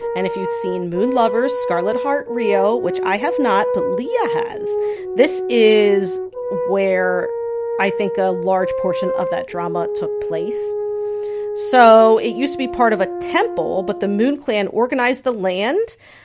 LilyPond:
\new Staff \with { instrumentName = "horn" } { \time 4/4 \tempo 4 = 133 ais'2 b'2~ | b'4 ais'4 fis'4 b'4~ | b'4 ais'4 gis'4 fis'4~ | fis'2 b'4 ais'4~ |
ais'2. c''4~ | c''4 gis'2.~ | gis'2~ gis'8 fis'8 f'4~ | f'1 | }